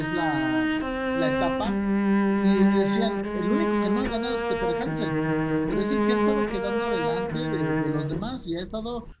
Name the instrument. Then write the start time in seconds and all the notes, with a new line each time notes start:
cello
0.00 D#4
0.81 C4
1.64 G3
3.23 G#3
4.07 A#3
4.86 D#3
5.71 G#3
6.48 A#3
7.31 D#3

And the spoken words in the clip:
es la, la etapa y decían, el único que no ha ganado es Peter Hansen, pero es el que ha estado quedando adelante de, de los demás y ha estado